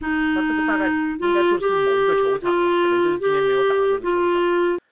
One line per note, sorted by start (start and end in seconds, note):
0.01 1.19 D#4
1.19 1.59 F4
1.59 2.39 G4
2.41 3.19 F4
3.19 3.99 G4
4.01 4.79 F4